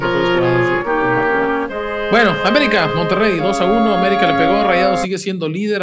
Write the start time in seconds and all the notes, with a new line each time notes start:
0.00 F3 F4 A#4 C#5
0.42 G#4
0.83 A#3 D#4 G4
1.27 C#4
1.68 G#3 G#4 C5 D#5
3.37 C#3 C#5 F5
4.19 C#4
4.69 C4